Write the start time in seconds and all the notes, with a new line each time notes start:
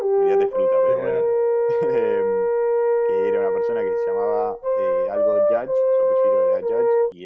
0.00 G4
0.51 C5
1.04 A#4
4.62 C5
5.13 D5
5.66 C5
6.62 A#4